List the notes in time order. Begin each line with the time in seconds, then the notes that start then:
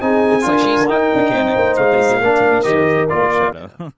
0.00 C4 D#4 G#4 G#5
0.42 D4 F4 A#4
0.88 D#4 G5
1.13 D4
1.33 C4 C5
1.56 A#3
1.76 G#3 F5
2.20 A#3 D4 A#4
2.62 D#3 G4 D#5
3.09 A#3 F4 D5